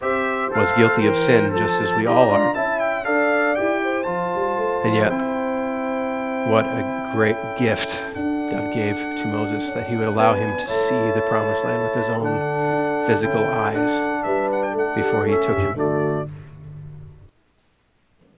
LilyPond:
<<
  \new Staff \with { instrumentName = "trumpet" } { \time 4/4 \tempo 4 = 118 e''4 f''4 g''4 a''4 | ais''4 a''8 g''8 f''4 g''4 | a''2 g''2~ | g''1 |
fis''1 | gis''4 a''2. | fis''2 g''4 fis''4 | e''8 fis''16 g''16 fis''4 e''4 d''4 | }
  \new Staff \with { instrumentName = "horn" } { \time 4/4 c''1 | d''4 e''4 d''4. c''8~ | c''1~ | c''2 a'2~ |
a'1 | b'4 cis''2. | a'1 | b'4 a'4. g'8 fis'4 | }
  \new Staff \with { instrumentName = "trombone" } { \time 4/4 g'4 a'4 ais'4 a'4 | g'8 f'8 e'4 a'4 g'4 | f'2 e'2~ | e'1 |
d'1~ | d'4 e'2. | d'2 e'4 d'4~ | d'2 cis'4 a4 | }
  \new Staff \with { instrumentName = "tuba" } { \time 4/4 c'4 a4 e4 f4 | e'8 d'8 cis'4 d'4 e'4 | f8 g8 a8 f8 c'2~ | c'2 cis'2 |
d'2. cis'4 | b4 a2. | d4 d'4 cis'4 d'4 | g4 a8 g8 a8 g,8 d4 | }
>>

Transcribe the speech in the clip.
was guilty of sin just as we all are. And yet, what a great gift God gave to Moses that he would allow him to see the promised land with his own physical eyes before he took him.